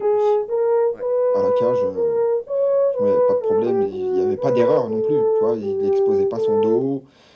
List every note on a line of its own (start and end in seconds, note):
0.00 0.48 G#4
0.48 0.97 A#4
0.99 1.94 B4
1.94 2.43 A#4
2.47 2.94 C#5
2.94 3.41 B4
3.41 3.65 A4
3.65 3.90 G4
3.91 4.37 F#4
4.37 4.85 B4
4.87 5.60 A4
5.61 6.34 G4
6.34 6.82 A4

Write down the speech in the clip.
Oui. Ouais. À la cage, il n'y avait pas de problème. Il n'y avait pas d'erreur non plus. Tu vois, il n'exposait pas son dos